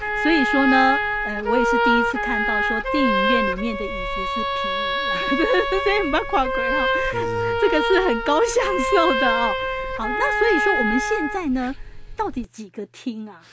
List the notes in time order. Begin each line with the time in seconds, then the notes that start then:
0.00 G#4
1.45 A#4
2.14 G#4
2.84 C5
3.56 C#5
6.42 C5
7.13 A#4
8.57 C5
10.01 G#4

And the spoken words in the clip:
所以说呢，呃，我也是第一次看到说电影院里面的椅子是皮椅啊， 所以很跨鬼哈，这个是很高享受的哦。好，那所以说我们现在呢？到底几个厅啊？